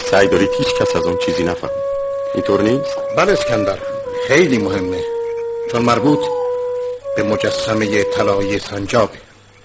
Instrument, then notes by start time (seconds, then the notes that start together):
horn
0.00 B4
1.62 C#5
3.23 D5
3.77 C#5
4.04 B4
4.33 A#4
5.93 B4
7.01 C#5
7.82 B4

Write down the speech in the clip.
سعی دارید هیچ کس از اون چیزی نفهم اینطور نیست؟ بله اسکندر خیلی مهمه. چون مربوط به مجسمه طلایی سنجابه.